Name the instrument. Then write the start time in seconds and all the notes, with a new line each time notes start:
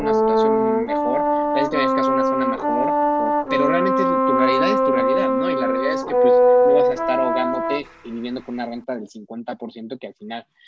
trombone
0.00 A3
0.85 D4
1.71 C4
2.61 D4
3.45 C4
6.09 B3
6.95 E4